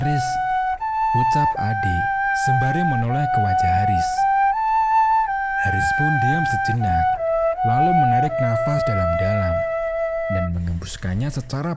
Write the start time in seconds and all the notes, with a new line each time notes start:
0.00 F#5
0.79 A5
1.54 G5
3.06 F#5
4.15 G5
4.52 A5
5.26 G5
6.78 F#5
7.17 E5
7.54 F#5
8.28 E5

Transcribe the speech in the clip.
Riz? Ucap Ade, sembari menoleh ke wajah Haris. Haris pun diam sejenak, lalu menarik nafas dalam-dalam dan mengembuskannya secara